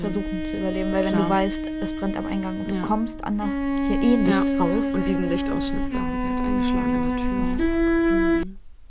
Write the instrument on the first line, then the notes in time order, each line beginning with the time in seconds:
viola
0.02 D#4
3.40 C#4
5.91 B3
7.59 E4